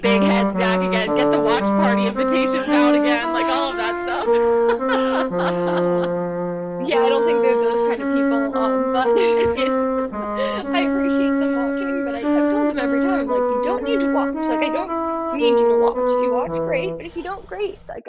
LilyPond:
\new Staff \with { instrumentName = "bassoon" } { \time 4/4 \tempo 4 = 113 g4 fis4 d4 g4 | c'4 d'4 e'4 f'4 | ais4 c'4 f2~ | f4 ais2 cis'4 |
c'4 ais4 c'4 gis4 | cis'2. d'4 | cis'4 b4 cis'4 dis'4 | e'4 ais4 b4 e4 | }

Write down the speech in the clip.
big head Zach again get the watch party invitations out again like all of that stuff wow. yeah i don't think they're those kind of people um but it's i appreciate them watching but I, i've told them every time i'm like you don't need to watch like i don't need you to watch. If you watch, great. But if you don't, great. Like